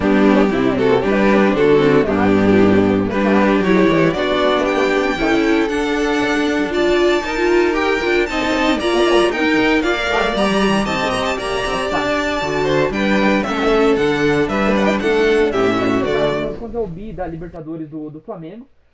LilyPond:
<<
  \new Staff \with { instrumentName = "violin" } { \time 4/4 \tempo 4 = 116 g'4. a'8 b'4 a'4 | g'2 b'4 cis''4 | d''4 g''2 fis''4~ | fis''4 a''2 g''4 |
a''4 ais''4 g''4 f''4 | ais''4 a''8 ais''16 a''16 ais''4 a''4~ | a''4 g''4 e''4 fis''4 | e''8 fis''16 g''16 fis''4 e''4 d''4 | }
  \new Staff \with { instrumentName = "violin" } { \time 4/4 d'4 e'8 fis'8 g'4 fis'4 | d'2 g'2 | fis'4 g'4 a'2~ | a'4 d''4 ais'2 |
dis''4 d''4 ais'4 d''4~ | d''4 dis''4 d''2~ | d''8 c''8 b'4 a'2 | b'4 a'4 g'8 fis'4. | }
  \new Staff \with { instrumentName = "viola" } { \time 4/4 b4 c'4 d'4. c'8 | b2 d'4 e'4 | d'2 e'4 d'4~ | d'4 f'4 dis'16 f'8. g'8 f'8 |
dis'4 f'4 dis'4 f'16 ais'8. | g'1 | fis'4 d'4 cis'4 d'4~ | d'2 cis'4 a4 | }
  \new Staff \with { instrumentName = "cello" } { \time 4/4 g4 c4 g4 d4 | g,2 g4 fis8 e8 | b2 cis'4 d'4~ | d'2 dis'4. d'8 |
c'4 ais4 dis'4 ais8 a8 | g4 c'4 ais8 c'8 d'4 | d4 g4 a4 d4 | g4 a4 a,4 d4 | }
>>